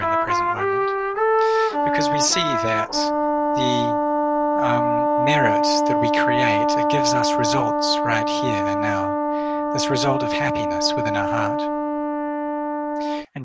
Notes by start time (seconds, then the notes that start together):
0.01 E4
0.28 F4
0.58 G4
1.16 A4
1.72 D4
2.31 E4
2.91 D4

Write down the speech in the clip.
in the present moment. Because we see that the um, merit that we create, it gives us results right here and now. This result of happiness within our heart. And